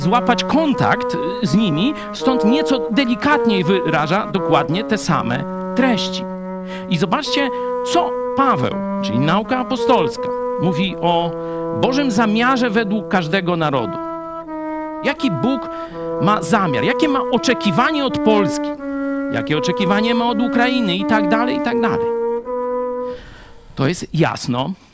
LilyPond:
\new Staff \with { instrumentName = "bassoon" } { \time 4/4 \tempo 4 = 83 fis4 b4 gis4 dis4 | gis8 ais8 b8 gis8 e8 cis8 fis4~ | fis2 b2 | g4 gis8 ais8 b4 e4~ |
e2. e'4 | dis'4 e'4 e4 b4 | e'4 d'4 cis'4 b4 | cis'4 d'4 ais4 b4 | }